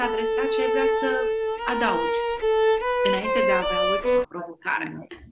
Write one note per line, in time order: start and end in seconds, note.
0.00 1.58 A4
1.58 2.39 A#4
2.41 2.80 A4
2.80 3.21 B4
3.23 3.61 C5
3.61 4.02 D5
4.03 4.23 B3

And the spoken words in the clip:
adresat și ai vrea să adaugi înainte de a avea ultima provocare.